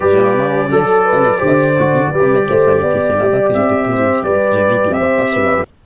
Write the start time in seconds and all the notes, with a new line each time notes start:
0.00 G3 G4 B4 D5
0.70 F#3 A4
1.05 B4
1.38 D3 G4 C5
1.78 F#4
2.10 G3 G4 B4
2.48 A3 C5
2.80 B3 D5
3.19 G3
3.53 C4 E5
3.89 C5
4.22 G3 B4 D5
4.89 C4 E5
4.97 C5
5.32 B4